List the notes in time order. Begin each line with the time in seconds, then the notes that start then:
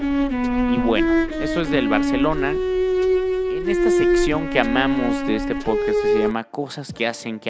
0.00 C#4
0.30 B3
0.95 E4
1.30 D#4
1.65 C#4
2.32 F#4
3.64 F4
4.30 C#4
5.65 G#4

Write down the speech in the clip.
Y bueno, eso es del Barcelona. En esta sección que amamos de este podcast que se llama Cosas que hacen que